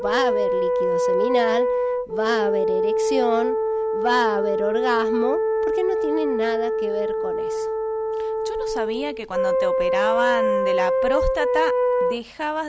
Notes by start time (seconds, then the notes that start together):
0.00 B4
2.09 A4
9.32 C5
11.37 B4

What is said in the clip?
va a haber líquido seminal, va a haber erección, va a haber orgasmo, porque no tiene nada que ver con eso. Yo no sabía que cuando te operaban de la próstata dejabas